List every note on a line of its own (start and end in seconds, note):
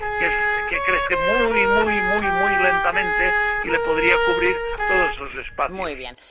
0.00 0.73 G#4
0.73 1.09 C#5
1.11 1.47 C5
1.50 1.85 A#4
1.85 2.21 G#4
2.21 2.92 G4
2.92 3.66 G#4
3.67 4.77 A#4
4.78 5.14 G#4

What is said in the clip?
que, es, que crece muy, muy, muy, muy lentamente y le podría cubrir todos esos espacios. Muy bien.